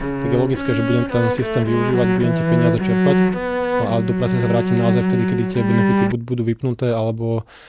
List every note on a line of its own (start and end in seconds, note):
0.00 0.53 C#3
0.56 1.09 C#4
1.09 1.37 B3
1.40 1.66 A3
1.66 1.93 G#3
1.93 2.21 F#3
2.22 2.78 E3
2.79 3.33 F#3
3.33 3.87 B3
3.87 5.54 F#3
5.55 6.10 G3